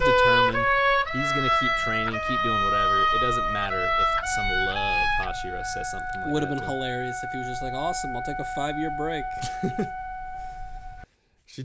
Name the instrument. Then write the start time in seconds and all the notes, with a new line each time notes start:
oboe
0.00 B4
0.53 C#5
1.05 E5
2.12 D#5
3.69 E5
4.22 F#5
4.74 G#5
5.26 F#5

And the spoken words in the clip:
determined. He's going to keep training, keep doing whatever. It doesn't matter if some love Hashira says something like Would have been hilarious if he was just like, "Awesome, I'll take a five year break." She